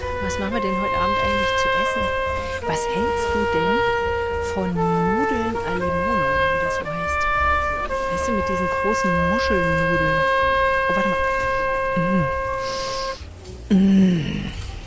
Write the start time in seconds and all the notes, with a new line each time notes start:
0.00 B4
0.50 C5
2.61 A#4
4.75 A4
5.53 A#4
5.79 C5
6.84 D5
7.89 C5